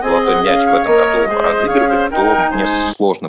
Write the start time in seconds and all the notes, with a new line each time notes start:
0.00 C4 G#4 D#5 G#5
0.23 F#5
0.42 C#4 F5
0.66 C#5
0.84 A#3 A#4 D#5
1.25 G#3 G#4 C5
1.66 C#4 C#5 F5
1.89 C5
2.10 D#4 A#4 G5
2.50 G#3 C5 G#5